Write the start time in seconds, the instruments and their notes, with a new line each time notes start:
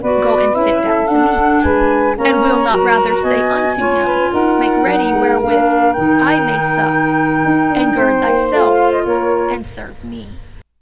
0.00 tuba B3, clarinet F#4, saxophone B4, flute D5
0.52 tuba C#4, clarinet E4, flute E5
0.83 saxophone A4
1.07 tuba D4, clarinet D4, flute F#5
1.61 tuba G#3, saxophone B4, flute G#5
2.15 tuba A#3, clarinet C#4, saxophone C#5, flute A#5
2.68 tuba F#3, clarinet F#4, saxophone A#4
3.22 tuba B3, saxophone D#5, flute G#5
3.77 tuba C#4, clarinet F4, saxophone C#5
4.04 saxophone B4
4.31 tuba D#4, saxophone A#4, flute F#5
4.84 tuba F#3, clarinet D#4
5.13 tuba G#3
5.42 tuba A#3, clarinet D4, flute F5
5.92 tuba D#3, clarinet D#4, flute G5
7.44 tuba D#4
7.70 tuba D4
7.95 tuba C4, saxophone C5
8.24 tuba A#3
8.51 tuba A3, clarinet F4, flute F5
8.91 flute D#5
9.05 tuba A#3, saxophone A#4, flute C#5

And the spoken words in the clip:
Go and sit down to meat? And will not rather say unto him, Make ready wherewith I may sup, and gird thyself, and serve me,